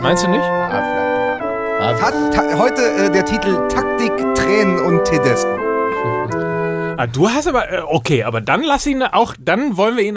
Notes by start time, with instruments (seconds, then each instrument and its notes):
0.00 tuba F3, trombone F4, horn C5, trumpet A5
0.68 tuba B3, trombone D4, horn B4, trumpet G5
1.38 tuba C#4, trombone E4, horn A4, trumpet E5
2.10 tuba D4, trombone D4, trumpet F#5
3.49 tuba B3, horn G4, trumpet D5
4.17 tuba C4, trombone C4, trumpet E5
4.86 tuba G3, trombone B3, trumpet D5
5.23 horn F4
5.57 tuba A3, trombone C4, horn E4, trumpet C5
5.93 trombone D4, horn F#4
6.28 tuba E3, trombone E4, horn G#4, trumpet B4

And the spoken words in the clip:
Meinst du nicht? Ah, vielleicht doch. Ah, vielleicht ta ta heute äh, der Titel Taktik, Tränen und Tedesco. Ah, du hast aber, äh, okay, aber dann lass ihn auch, dann wollen wir ihn